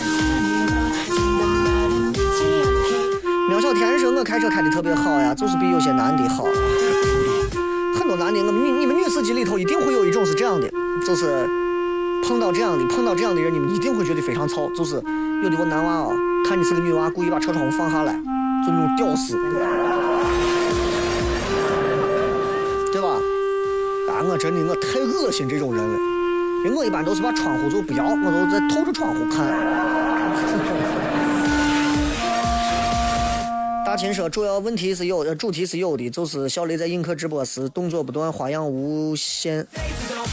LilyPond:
\new Staff \with { instrumentName = "clarinet" } { \time 4/4 \tempo 4 = 56 dis'4 f'4 g'4 f'4 | dis'8 d'8 c'4 g'4 f'4~ | f'4 g'4 f'2~ | f'2 dis'4 f'4 |
dis'4 c'4 f'2 | g'1 | f'4 dis'4 d'4 dis'4~ | dis'4 d'4 ais2 | }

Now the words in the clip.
苗小天说：“我开车开的特别好呀，就是比有些男的好。很多男的，我们女你们女司机里头一定会有一种是这样的，就是碰到这样的碰到这样的人，你们一定会觉得非常操。就是有的我男娃啊，看你是个女娃，故意把车窗户放下来，就那种屌丝，对吧？啊，我真的我太恶心这种人了，因为我一般都是把窗户就不摇，我都在透着窗户看。”大秦说：“主要问题是有，呃，主题是有的，就是小雷在映客直播时动作不断，花样无限。